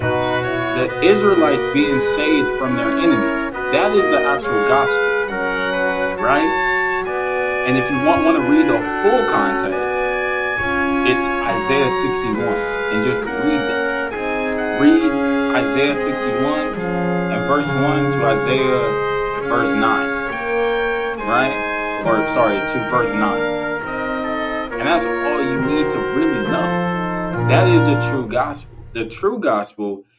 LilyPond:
<<
  \new Staff \with { instrumentName = "oboe" } { \time 4/4 \tempo 4 = 68 b'8 cis''8 dis''4 b'4 cis''4 | dis''4 f''4 fis''4 a''4 | gis''2 fis''4 gis''4~ | gis''4 ais''4 f''4 fis''4 |
gis''8 fis''8 f''4 dis''4 f''4~ | f''4 dis''4 f''4 g''4 | gis''4 g''4 f''4 dis''4 | cis''4 c''2 ais'4 | }
  \new Staff \with { instrumentName = "trumpet" } { \time 4/4 fis'4 b'2~ b'8 ais'8 | b'8 dis''8 cis''8 b'8 ais'8 b'8 cis''4 | d''4 cis''8 b'8 a'4 d''4 | cis''2 b'4 ais'4 |
gis'1 | cis''4 c''4 cis''2 | c''4 ais'2~ ais'8 a'8 | ais'2 a'4 f'4 | }
  \new Staff \with { instrumentName = "horn" } { \time 4/4 dis'8 e'8 fis'4 gis'8 fis'8 e'4 | fis'4 gis'4 cis'4 fis'4~ | fis'4 f'4 fis'2 | f'4 fis'4 gis'4 cis'4 |
dis'4 cis'4 c'4 cis'4 | gis'2. ais'4 | dis'2 d'4 dis'4 | f'4 fis'4 f'8 dis'8 d'4 | }
  \new Staff \with { instrumentName = "double bass" } { \time 4/4 b,4 b8 ais8 gis4 cis'4 | b8 ais8 gis4 fis2 | b4 cis'8 d'4 cis'8 b4 | cis'4 fis4 gis4 ais4 |
c'4 cis'4 gis4 f4 | cis4 gis4 cis'4 ais4 | gis4 dis4 ais4 c'4 | ais4 dis4 f4 ais,4 | }
>>